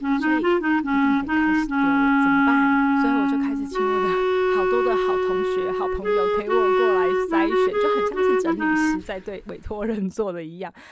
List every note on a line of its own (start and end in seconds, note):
0.00 0.19 C#4
0.19 0.40 D#4
0.41 0.60 F4
0.60 0.81 D#4
0.82 1.24 C#4
1.25 1.66 D#4
1.66 3.71 C#4
3.71 6.01 F#4
6.01 6.43 G#4
6.46 7.28 F#4
7.28 7.48 E4
7.48 7.69 F#4
7.70 8.11 G#4
8.13 8.43 F#4
8.43 8.53 E4
8.56 8.98 D#4